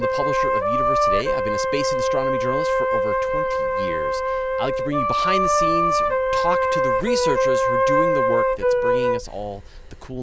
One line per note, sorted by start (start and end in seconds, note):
0.00 0.60 C5
0.60 1.22 D5
1.24 4.91 C5
4.91 6.10 D5
6.10 7.02 C5
7.04 7.35 B4
7.35 8.57 C5
8.60 9.21 B4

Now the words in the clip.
the publisher of Universe Today. I've been a space and astronomy journalist for over 20 years. I like to bring you behind the scenes, talk to the researchers who are doing the work that's bringing us all the cool